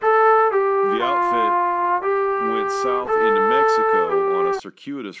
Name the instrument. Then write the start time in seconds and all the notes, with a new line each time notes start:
trombone
0.01 A4
0.51 G4
1.00 F4
2.02 G4
3.07 A4
4.09 G4